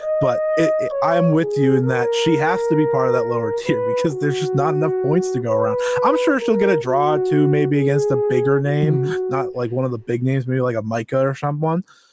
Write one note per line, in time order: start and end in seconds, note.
0.00 0.90 D#5
0.90 1.36 C#5
1.39 1.83 G#4
1.83 3.64 A#4
3.64 4.09 B4
4.09 5.45 F#4
5.46 6.37 B4
6.38 6.83 A#4
6.83 7.72 F#4
7.72 8.63 G#4
8.64 9.55 F#4